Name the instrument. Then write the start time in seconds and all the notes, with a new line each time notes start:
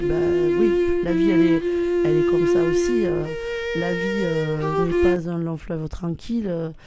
viola
0.00 F4
1.07 E4
1.61 F4
3.24 A#4
4.61 G4
4.90 F4